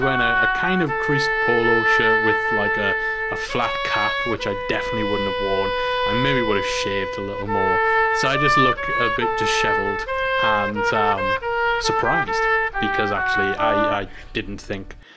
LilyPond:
\new Staff \with { instrumentName = "oboe" } { \time 4/4 \tempo 4 = 137 fis'2 a'2~ | a'1 | cis''2 b'2~ | b'1~ |
b'4 a'2 d''4 | cis''4 a'2 c''4~ | c''8 ais'8 a'8 c''8 ais'4 a'8 g'8 | a'4 g'4 fis'4 d'4 | }